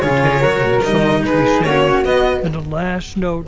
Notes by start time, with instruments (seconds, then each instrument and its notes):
0.00 double bass C#3, cello F4, flute G#4, violin C#5
0.40 double bass F#3, cello F#4, flute A#4
0.83 double bass G3, cello D#4, violin D#5
1.22 double bass G#3, flute G#4, violin B4
1.63 double bass A#3, cello C#4, flute F#4, violin C#5
2.04 cello B3, double bass B3, violin D#5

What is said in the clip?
we take and the songs we sing, and the last note